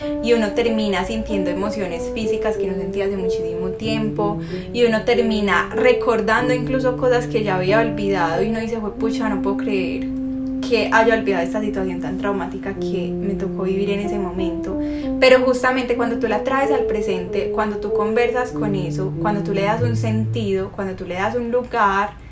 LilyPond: \new Staff \with { instrumentName = "tuba" } { \time 4/4 \tempo 4 = 94 d'4 cis'4 d'8 cis'8 b8 a8 | g4 a4 d8 e8 fis4 | g4 a4 d2 | d'4 ais4 c'2~ |
c'1 | f2 f'8 e'8 d'8 c'8 | b4 c'8 b8 a4 gis4 | a4 d4 e4 a,4 | }